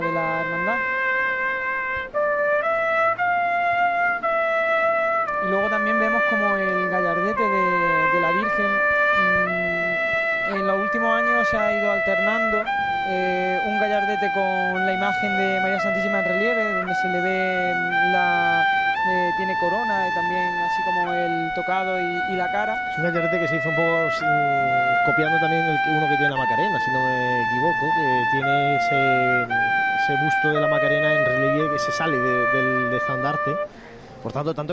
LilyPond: \new Staff \with { instrumentName = "trumpet" } { \time 4/4 \tempo 4 = 57 c''2 d''8 e''8 f''4 | e''4 d''2 c''4 | d''4 e''4 d''4 e''4 | g''2 fis''4 e''4 |
fis''4 g''4 a''2 | fis''2 e''4 f''4 | g''4 a''2 f''4 | g''4 dis''4 d''2 | }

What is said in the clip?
de la Hermandad. Y luego también vemos como el gallardete de, la Virgen mm, en los últimos años se ha ido alternando eh, un gallardete con la imagen de María Santísima en relieve, donde se le ve la eh, tiene corona y también así como el tocado y, la cara. Es un gallardete que se hizo un poco sin- copiando también el que uno que tiene la Macarena, si no me equivoco, que tiene ese, ese busto de la Macarena en relieve que se sale de- del estandarte. Por tanto, tanto